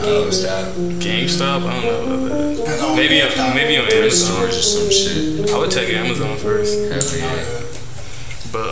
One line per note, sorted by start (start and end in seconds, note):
0.00 0.26 G#3
0.28 0.75 F#3
0.75 1.78 F3
1.82 2.03 A#3
2.03 2.29 C4
2.29 2.55 D4
2.57 2.78 A#3
2.78 3.04 D#4
3.09 3.34 C#4
3.34 3.59 C4
3.59 3.84 A#3
3.85 4.11 A3
4.11 4.37 F3
4.37 4.62 A#3
4.63 4.86 G#3
4.86 5.12 G3
5.12 5.37 D#3
5.37 5.62 G#3
5.65 5.90 F#3
5.90 6.15 F3
6.15 6.40 C#3
6.42 6.91 G#3
6.91 7.42 C#3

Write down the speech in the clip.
Oh, GameStop? GameStop. I don't know about that. on Maybe what on, maybe on Thrift Amazon. stores or some shit. I would check Amazon first. Hell yeah. But